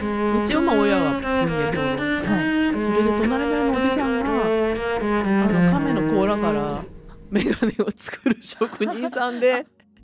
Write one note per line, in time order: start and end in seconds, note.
0.00 0.50 G#3
0.52 1.23 C#4
1.23 1.47 C4
1.47 1.72 A#3
1.75 1.98 C4
1.98 2.23 D4
2.26 2.73 D#4
2.73 3.23 G#3
3.25 3.73 A#3
3.73 3.98 C4
4.00 4.25 A#3
4.26 4.76 A3
4.76 5.01 A#3
5.01 5.24 G#3
5.24 5.49 G3
5.51 5.75 F3
5.75 6.25 D#3
6.25 6.75 G#3